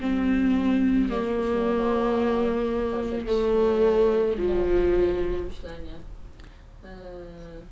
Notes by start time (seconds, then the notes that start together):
0.00 C4
1.09 A#3
3.26 A3
4.38 F3